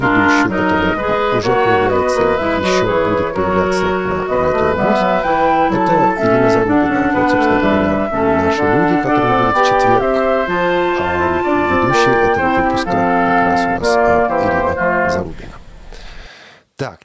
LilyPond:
<<
  \new Staff \with { instrumentName = "flute" } { \time 4/4 \tempo 4 = 126 ais'4 dis''2 fis''4 | dis''4 e''8 dis''8 cis''2~ | cis''4 dis''4 e''4 g''4 | a''4 e''4 fis''2 |
e''2 fis''2 | g''4 e''4 a''2~ | a''4 g''2 f''4~ | f''4 d''4 c''2 | }
  \new Staff \with { instrumentName = "oboe" } { \time 4/4 f'4 ais'4 b'4 cis''4 | b'2. ais'4~ | ais'4 b'2. | a'2. b'4~ |
b'4 a'2 d''4~ | d''4 c''2. | d''2 c''8 g'8 a'4~ | a'4 f'4 g'4 f'4 | }
  \new Staff \with { instrumentName = "clarinet" } { \time 4/4 d'4 dis'4 gis'4 fis'4~ | fis'4 e'8 fis'8 gis'4 fis'4~ | fis'2 b4 e'4~ | e'4 cis'4 d'2~ |
d'4 cis'4 d'4 a'4 | g'2 f'2~ | f'2 e'4 c'4~ | c'4 ais2 a4 | }
  \new Staff \with { instrumentName = "bassoon" } { \time 4/4 gis4 fis4 gis4 ais4 | b8 ais8 gis8 fis8 e4 fis4~ | fis4 b8 a8 g8 fis8 e4 | fis4 a4 d'8 cis'8 b8 a8 |
g4 a4 d4 d'8 c'8 | b4 c'4 f4 f'8 e'8 | d'8 c'8 ais4 c'4 f4~ | f4 ais4 e4 f4 | }
>>